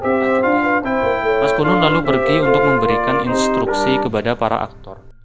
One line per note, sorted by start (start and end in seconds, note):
0.00 0.44 C4
0.00 0.42 G4
0.00 0.61 C5
0.00 0.42 E5
0.42 0.82 D4
0.42 0.83 F4
0.42 0.83 F5
0.62 0.82 B4
0.82 1.02 C4
0.82 1.63 E4
0.82 1.22 C5
0.82 1.63 G5
1.02 1.21 A#3
1.21 1.62 A3
1.21 1.62 C#5
1.62 2.03 D4
1.62 2.03 F4
1.62 1.81 A4
1.62 2.04 F5
1.81 2.01 B4
2.03 2.24 C4
2.03 2.45 G4
2.03 2.84 C5
2.03 2.42 E5
2.24 2.43 A#3
2.42 2.82 A3
2.42 3.26 F4
2.42 2.82 F5
2.82 3.23 A#3
2.82 3.28 A#4
2.82 3.25 D5
3.25 3.64 C4
3.25 3.67 D#4
3.25 4.11 G4
3.25 3.66 C5
3.64 4.04 G3
3.64 4.10 D4
3.64 4.07 A#4